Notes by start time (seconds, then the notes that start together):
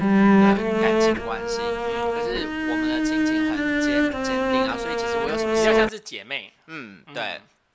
0.00 G3
0.56 A3
1.17 A#3
2.39 D#4
3.54 D4
4.12 C4
4.70 A#3
5.30 A3